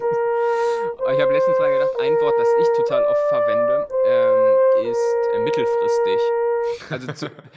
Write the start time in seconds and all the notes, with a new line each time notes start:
0.00 A#4
0.99 C5
1.94 A#4
2.89 D5
3.89 C5
4.84 A#4